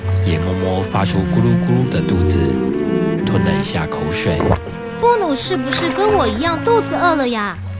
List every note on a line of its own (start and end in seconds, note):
0.00 0.91 A3
0.92 1.81 F3
1.81 2.72 A#3
2.72 3.17 A3
3.20 3.65 G3
3.65 4.53 A3
4.53 5.44 A#3
5.45 6.36 C4
6.37 7.26 C#4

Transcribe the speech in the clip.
也摸摸发出咕噜咕噜的肚子，吞了一下口水。布努是不是跟我一样肚子饿了呀？